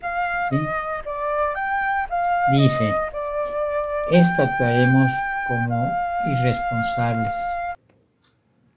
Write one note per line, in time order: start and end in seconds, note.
0.02 0.50 F5
0.50 1.02 D#5
1.05 1.54 D5
1.54 2.06 G5
2.09 2.57 F5
2.57 3.09 D#5
3.12 4.12 D5
4.12 5.68 G5
5.69 7.75 F5